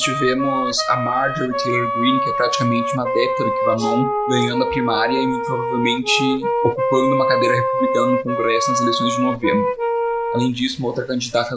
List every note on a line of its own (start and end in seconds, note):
0.00 0.36 D#5
0.36 0.74 C#5
0.76 1.49 D#5
1.49 2.99 C#5
3.03 3.77 C5
3.77 4.50 G#4
4.50 6.00 A#4
6.01 6.39 G#4
6.39 6.75 A#4
6.75 8.25 C5
8.25 9.37 C#5
9.42 9.76 B4
9.76 10.51 A#4